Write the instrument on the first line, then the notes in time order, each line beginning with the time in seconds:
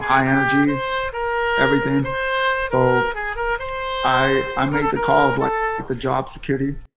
oboe
0.00 G#4
0.25 G4
0.67 C5
1.12 A#4
2.04 C5
2.70 A#4
3.14 G#4
3.36 A#4
3.59 C5
4.71 A#4
4.81 A4
4.95 A#4
5.39 A4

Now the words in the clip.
high energy, everything. So I I made the call of like the job security,